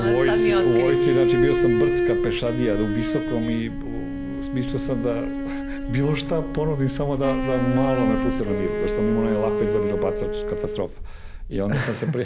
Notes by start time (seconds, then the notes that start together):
0.00 F4
2.43 D#4
3.62 C#4
7.21 C4
8.44 G#3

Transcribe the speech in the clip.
U vojsi, u vojsi, znači bio sam brdska pešadija u visokom i smišljao sam da bilo šta ponudim samo da, da malo me puste na miru. Još sam imao onaj lapet za bilo bacač katastrofa. I onda sam se